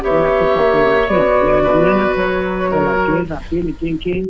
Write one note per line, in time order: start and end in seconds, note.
0.00 0.56 B3
0.00 1.07 G4
0.00 1.62 C#5
0.00 1.08 E5
0.56 1.08 A#3
1.08 1.61 B3
1.08 3.25 F#4
1.08 2.15 D5
1.62 2.15 B2
1.62 2.70 B4
2.15 3.22 F#3
2.15 3.23 C#5
2.70 3.24 A#4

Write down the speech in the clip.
que es la Copa Federación el día de mañana, o lo que es la Billie Jean King,